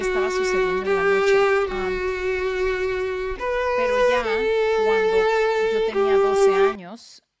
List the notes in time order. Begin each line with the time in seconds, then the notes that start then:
0.00 F#4
0.85 G4
1.67 F#4
3.39 B4
4.23 A4
5.93 G4